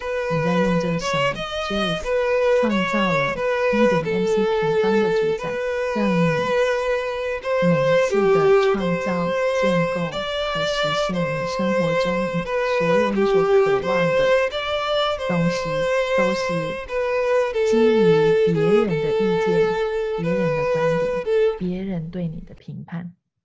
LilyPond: \new Staff \with { instrumentName = "violin" } { \time 4/4 \tempo 4 = 89 b'4. cis''8 dis''4 b'4 | cis''4 b'4 a'2 | b'2. c''4 | g'4 c''2 d''4~ |
d''8 c''2 b'4 g'8~ | g'8 c''4 d''4 c''4.~ | c''4 b'4 a'4. gis'8 | a'2 b'4. a'8 | }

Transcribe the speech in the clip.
你在用这什么？Juice 创造了一等于 MC 平方的主宰，让你 每一次的创造、建构和实现你生活中你所有你所渴望的东西，都是。基于别人的意见、别人的观点、别人对你的评判，